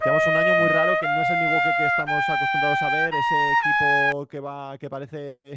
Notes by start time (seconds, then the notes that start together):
0.00 D#5
1.02 F5
2.06 G5
3.10 A#5
3.62 G#5